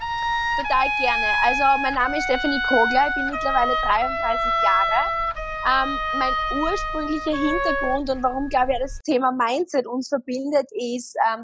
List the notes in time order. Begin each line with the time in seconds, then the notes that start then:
0.00 A#5
0.64 G#5
1.98 F#5
3.32 D#5
4.00 E5
5.35 D#5
7.32 C#5